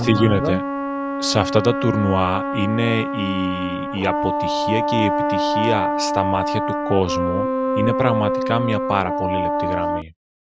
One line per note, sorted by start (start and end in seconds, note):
0.00 4.00 C#4
4.03 7.03 D4
7.04 9.04 C4
9.05 10.02 D4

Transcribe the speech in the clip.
τι ομάδων. γίνεται. Σε αυτά τα τουρνουά είναι η, η αποτυχία και η επιτυχία στα μάτια του κόσμου είναι πραγματικά μια πάρα πολύ λεπτή γραμμή.